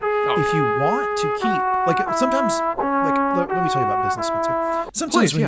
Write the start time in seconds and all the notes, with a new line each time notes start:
0.01 G#4
1.40 F#4
2.07 E4
2.81 C#4
3.48 F#4
4.17 E4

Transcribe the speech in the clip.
Oh, if you want to keep, like, sometimes, like, let, let me tell you about business, Spencer. Sometimes Please, when yeah.